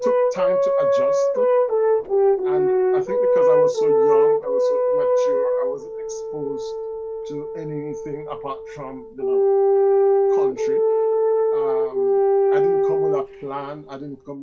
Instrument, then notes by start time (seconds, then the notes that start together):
horn
0.00 B4
0.34 C#5
1.35 B4
1.69 A4
2.08 G4
2.37 F#4
3.06 B4
3.74 A4
4.43 B4
5.79 A4
9.18 G4
10.56 A4
11.92 G4